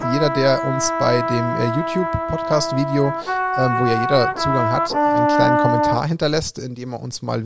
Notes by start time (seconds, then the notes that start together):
0.00 E4
3.26 F#4
4.35 E4
4.93 D4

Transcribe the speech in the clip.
Jeder, der uns bei dem äh, YouTube-Podcast-Video, ähm, wo ja jeder Zugang hat, einen kleinen Kommentar hinterlässt, in dem er uns mal